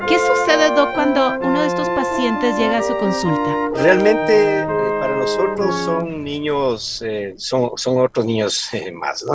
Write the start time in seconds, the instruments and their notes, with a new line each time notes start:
0.00 tuba A3, trombone F4, horn C5, trumpet F5
0.46 tuba A#3, horn D5, trumpet G5
0.91 tuba C4, trombone E4, horn C5
1.40 tuba F3, trombone F4, trumpet A5
1.85 tuba F4
2.10 tuba E4
2.33 tuba D4, horn D5
2.57 tuba C4
2.76 tuba A#3, trombone G4, trumpet A#5
3.02 tuba C4
3.24 tuba D4, trombone F4, horn A#4
3.73 tuba D#4, trombone D#4, trumpet G5
4.19 tuba D#3
4.66 tuba G#3, horn G#4, trumpet C5
5.35 tuba G3
5.58 tuba F3, trombone C#4, trumpet C#5